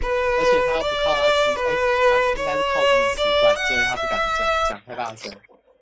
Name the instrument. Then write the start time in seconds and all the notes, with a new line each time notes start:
violin
0.01 B4
0.80 D5
1.56 B4
2.36 C#5
3.17 D5
3.55 F#5
3.96 E5